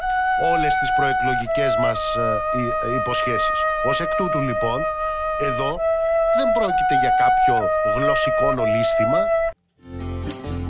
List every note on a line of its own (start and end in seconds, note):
0.00 1.43 F#5
1.45 1.92 E5
1.92 5.73 D#5
5.75 6.67 E5
6.67 7.60 F#5
7.60 8.55 D#5
8.57 9.52 E5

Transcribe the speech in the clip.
όλες τις προεκλογικές μας ε, υποσχέσεις. Ως εκ τούτου λοιπόν εδώ δεν πρόκειται για κάποιο γλωσσικό νολίσθημα